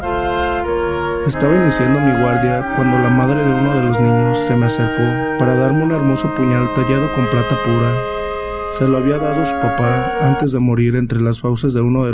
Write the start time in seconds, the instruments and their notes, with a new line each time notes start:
0.00 bassoon A3, clarinet F4, oboe C5, flute F5
0.63 bassoon A#3, oboe A#4, flute C#5
1.30 bassoon C4, clarinet D#4, oboe G#4, flute D#5
1.96 clarinet C#4, bassoon C#4, flute F5
2.58 clarinet D#4, oboe G4, flute G5
3.27 bassoon G#3, oboe C5, flute F5
3.92 bassoon A#3, clarinet D4, oboe A#4
4.59 bassoon D#3, clarinet D#4, flute G5
5.88 bassoon G#3, oboe C5, flute D#5
7.18 clarinet G#4
9.12 bassoon C#4, oboe C#5, flute F5
9.79 bassoon C4, clarinet A#4, flute F#5
10.11 bassoon A#3